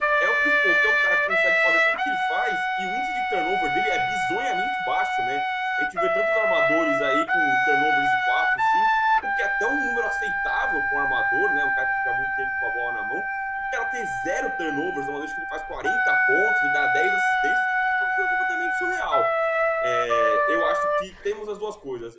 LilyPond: \new Staff \with { instrumentName = "trumpet" } { \time 4/4 \tempo 4 = 91 d''2 e''4 fis''4~ | fis''1~ | fis''4 e''2 fis''4~ | fis''4 a''4 g''2~ |
g''1~ | g''1 | fis''1~ | fis''4 e''4. d''4. | }